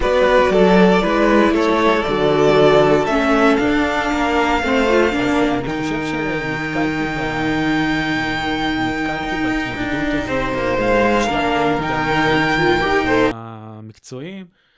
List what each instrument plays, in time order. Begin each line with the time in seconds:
0.00 cello B3, viola F#4, violin B4 D5
0.49 cello F#3, violin A4
1.01 cello G#3, viola E4, violin B4
1.51 cello A3, violin A4 C#5
2.02 cello D3, violin D5
2.08 viola F#4
3.06 cello A3, viola C#4, violin E5
3.56 cello D4, viola D4, violin F5
4.11 cello A#3, violin A#4
4.62 cello A3, viola C4, violin C5
4.88 viola F4
5.11 cello A#3, viola D4, violin A#4
5.66 cello D#3, viola D#4, violin G5
9.23 cello D#4
9.75 cello D4
10.27 cello C4, violin C5
10.53 cello A#3
10.77 cello G#3, violin F5
11.25 cello A#3, viola D4, violin A#4
11.78 cello D#3, viola D#4, violin G5
12.58 viola F4
12.80 cello D#4, viola G4
13.06 viola A4, violin C5